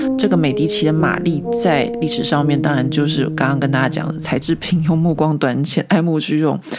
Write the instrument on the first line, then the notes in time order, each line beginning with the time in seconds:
tuba
0.00 C4
0.47 G#3
0.98 F3
1.44 A#3
2.36 D#3